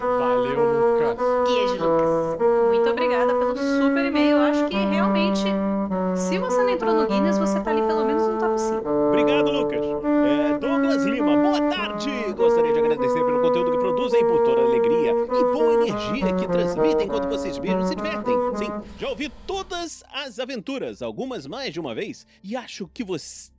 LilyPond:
\new Staff \with { instrumentName = "bassoon" } { \time 4/4 \tempo 4 = 102 b4 ais4 b4 e4 | ais4 b4 cis'4 d'4 | g2 fis4 b8 a8 | g4 a2 d4~ |
d4 d'4 cis'4 d'4 | gis4 ais4 b2 | ais2 b8 ais8 gis8 fis8 | f8 dis8 cis4 fis8 gis8 b8 gis8 | }